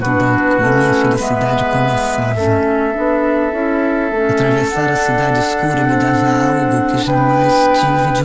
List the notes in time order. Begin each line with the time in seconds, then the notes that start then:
0.00 B3 D4 F#4 B4
0.60 A3 C#4
1.16 G#3 B3 B4 E5
2.35 A3 C#4 A4
2.93 B3 D4
3.51 C#4 E4
4.11 A3 C#4
4.68 D4 F#5
5.88 C4
7.05 B3 B4 G5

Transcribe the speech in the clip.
do banco e minha felicidade começava. Atravessar a cidade escura me dava algo que jamais tive de